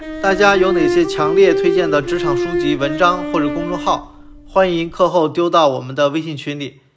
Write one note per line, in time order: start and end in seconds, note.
0.00 0.51 D#4
0.52 1.01 F4
1.01 2.03 G4
2.04 2.78 F4
2.78 3.01 D#4
3.01 4.03 D4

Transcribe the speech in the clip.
大家有哪些强烈推荐的职场书籍、文章或者公众号？欢迎课后丢到我们的微信群里，